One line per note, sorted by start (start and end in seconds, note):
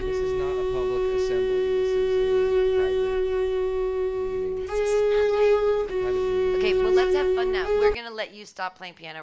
0.00 4.68 F#4
4.68 5.86 G#4
5.89 7.64 F#4
7.64 7.94 G#4